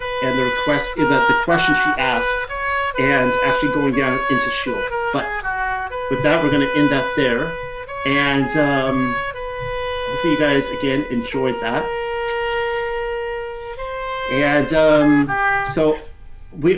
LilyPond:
\new Staff \with { instrumentName = "oboe" } { \time 4/4 \tempo 4 = 122 b'2 ais'4 fis'4 | b'4 cis''4 b'2 | cis''4. b'8 ais'8 gis'8 fis'4 | b'1 |
cis''4 gis'4 cis''4 b'4~ | b'2. ais'4~ | ais'1 | c''2 ais'8 gis'8 g'4 | }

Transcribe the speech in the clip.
and the request that the question she asked and actually going down into Sheol with that, we're going to end that there. And um, hopefully, you guys again enjoyed that. And um, so we,